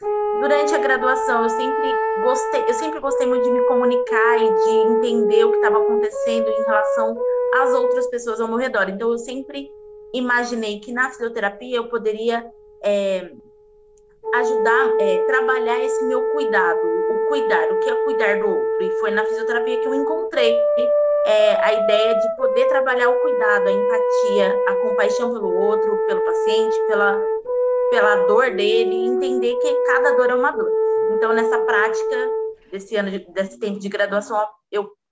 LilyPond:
\new Staff \with { instrumentName = "horn" } { \time 4/4 \tempo 4 = 59 gis'4 a'2 b'4 | a'4 gis'4 cis''4 b'4 | gis'1~ | gis'2 a'2~ |
a'1 | d''4 e''4 c''8 b'4.~ | b'4 a'2 b'4 | fis'4 b'4 a'2 | }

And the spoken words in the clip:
Durante a graduação, eu sempre gostei, eu sempre gostei muito de me comunicar e de entender o que estava acontecendo em relação às outras pessoas ao meu redor. Então, eu sempre imaginei que na fisioterapia eu poderia é, ajudar, é, trabalhar esse meu cuidado, o cuidar, o que é cuidar do outro. E foi na fisioterapia que eu encontrei é, a ideia de poder trabalhar o cuidado, a empatia, a compaixão pelo outro, pelo paciente, pela, pela dor dele, entender que cada dor é uma dor. Então, nessa prática desse ano, de, desse tempo de graduação, eu